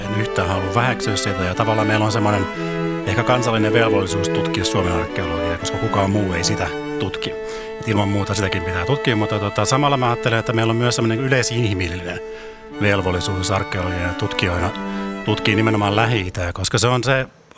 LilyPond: <<
  \new Staff \with { instrumentName = "violin" } { \time 4/4 \tempo 4 = 118 d''2 e''4 fis''4 | e''2 cis''4 a'4 | b'4 cis''4 d''4 e''4 | fis''2 e''2~ |
e''1~ | e''1~ | e''4 fis''2.~ | fis''4 e''2 fis''4 | }
  \new Staff \with { instrumentName = "violin" } { \time 4/4 b'8 a'8 g'2 a'4 | b'4 gis'4 a'4 e'4 | gis'4 a'4 fis'8 gis'8 a'4~ | a'1~ |
a'1~ | a'1~ | a'1 | b'2 a'2 | }
  \new Staff \with { instrumentName = "viola" } { \time 4/4 g'4 d'8 b8 c'4 d'8 cis'8 | b4 e'2 cis'4 | e'2 d'4 cis'4 | d'2 cis'2~ |
cis'1~ | cis'1~ | cis'4 d'2.~ | d'2 cis'4 a4 | }
  \new Staff \with { instrumentName = "cello" } { \time 4/4 g8 a8 b8 g8 c'4 d'4 | gis4 e4 a4 a,4 | e4 a4 b4 a8 g8 | fis8 e8 d4 a2~ |
a1~ | a1~ | a4 d2 d'8 cis'8 | b8 a8 g4 a4 d4 | }
>>